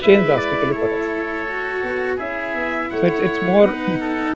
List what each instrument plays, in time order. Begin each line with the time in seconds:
0.00 tuba G#3, cello E4, oboe B4, trumpet E5
0.37 trumpet D5
0.71 tuba A3, oboe A4, trumpet C#5
1.48 cello F#4
1.82 tuba B3
2.16 tuba C#4, cello E4, oboe G#4, trumpet E5
2.54 tuba B3
2.90 tuba A3, oboe C#5, trumpet F#5
3.61 tuba B3, cello D#4, oboe B4
3.99 oboe A4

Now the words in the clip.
changed drastically for us now. So it's it's more